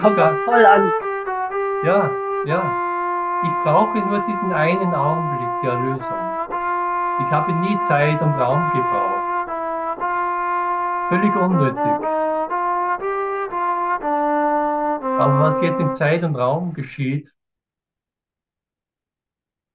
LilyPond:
\new Staff \with { instrumentName = "trombone" } { \time 4/4 \tempo 4 = 120 g'4 a'4 g'8 fis'8 g'4~ | g'4 f'2.~ | f'1 | e'4 f'2. |
e'4 f'2 e'4 | f'2. c'8 d'8 | dis'4 f'4 g'4 f'4 | d'2 c'2 | }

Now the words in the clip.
kommt gar, voll an. Ja, ja. Ich brauche nur diesen einen Augenblick der Erlösung. Ich habe nie Zeit und Raum gebraucht. Völlig unnötig. Aber was jetzt in Zeit und Raum geschieht,